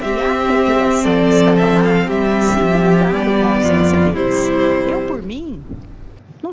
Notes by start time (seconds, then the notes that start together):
0.00 C4 G4 E5
1.03 F3 A4 D5
1.55 E5
1.84 F5
2.06 G3 G4 E5
2.60 F3
3.11 G3 B3 D5
3.62 F2 F4
4.13 C3 G3 E4 C5